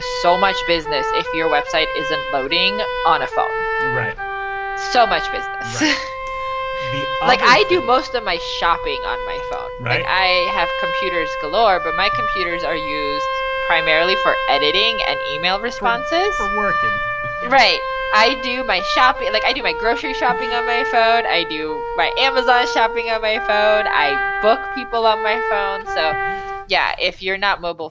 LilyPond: \new Staff \with { instrumentName = "oboe" } { \time 4/4 \tempo 4 = 72 b'4 a'8 b'8 c''4 b'4 | a'4 g'2 c''4~ | c''2 b'2 | c''2 d''4 c''4~ |
c''2. d''4~ | d''4 c''4. d''8 c''8 ais'8 | a'2 ais'2 | g'2 a'4 g'4 | }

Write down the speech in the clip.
so much business if your website isn't loading on a phone. Right. So much business. Right. The like I do most of my shopping on my phone. Right. Like I have computers galore, but my computers are used primarily for editing and email responses. for working. Right. I do my shopping, like I do my grocery shopping on my phone. I do my Amazon shopping on my phone. I book people on my phone. So, yeah, if you're not mobile